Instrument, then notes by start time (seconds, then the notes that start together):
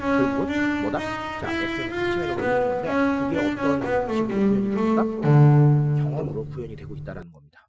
double bass
0.00 C#4
0.48 D4
0.96 D#4
1.44 E4
1.90 F4
2.39 B3
2.86 C#4
3.34 D4
3.57 C#4
3.84 B3
4.07 A3
4.30 G3
4.76 A3
5.24 D3